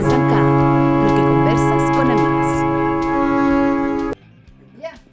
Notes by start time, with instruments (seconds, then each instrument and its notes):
0.00 double bass C#3, clarinet E4, flute G#4 C#5
3.10 double bass C#4